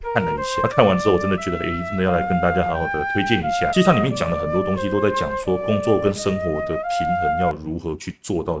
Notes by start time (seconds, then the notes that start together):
0.03 A#4
0.37 C5
0.70 D5
1.36 E5
2.05 F5
2.73 G5
3.42 F5
3.73 D#5
4.09 D5
4.76 C5
5.45 D5
6.15 D#5
6.83 F5